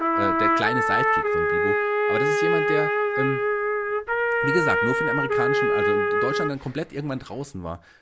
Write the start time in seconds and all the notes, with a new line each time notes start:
0.00 E4
0.63 A4
1.23 G#4
4.07 A#4
5.29 G#4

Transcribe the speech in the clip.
äh, der kleine Sidekick von Bibo. Aber das ist jemand, der, ähm, wie gesagt, nur für den amerikanischen, also in Deutschland dann komplett irgendwann draußen war.